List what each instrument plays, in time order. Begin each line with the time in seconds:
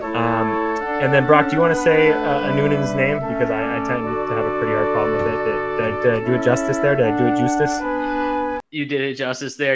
0.00 bassoon A3, clarinet E4, oboe A4, flute C#5
0.79 clarinet D4, bassoon D4, flute F#5
1.22 bassoon C#4
1.60 bassoon B3, oboe B4
2.02 bassoon A3
2.41 bassoon G3, flute E5
3.20 bassoon A3, clarinet C#4, oboe A4
3.61 flute D5
3.98 bassoon D3, clarinet F#4
6.20 bassoon C#4, clarinet E4, flute E5
6.98 clarinet D4, bassoon D4, flute F#5
7.79 bassoon B3, oboe B4, flute G#5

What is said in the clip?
Um, and then Brock, do you want to say uh, Annunen's name because I, I, tend to have a pretty hard problem with it. Did, did, did, I, do it justice there? Did I do it justice? You did it justice there.